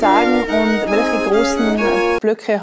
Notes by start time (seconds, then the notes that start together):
0.00 D4 F4 A#4 F5
0.45 D#4 F#5
0.86 C4 G#4 G#5
1.29 C#4 F5
1.56 D#4 F#5
1.77 A#3 F4 C#5 G#5